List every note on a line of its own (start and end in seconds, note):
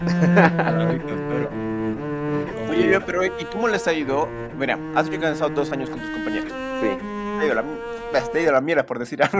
0.00 0.50 F3
0.50 1.00 E3
1.01 1.50 D3
1.50 1.96 A2
1.96 2.46 D3
2.50 3.00 A3
3.01 4.00 A#3
4.00 4.50 A#2
4.51 5.97 D#3
5.97 6.47 D#4
6.49 6.99 C4
7.00 7.50 G#3
7.53 8.49 A#3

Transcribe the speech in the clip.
palabrita, espero. Oye, pero ¿y cómo les ha ido? Mira, has dicho que han estado dos años con tus compañeros. Sí. Te ha ido la, te ha ido la mierda, por decir algo.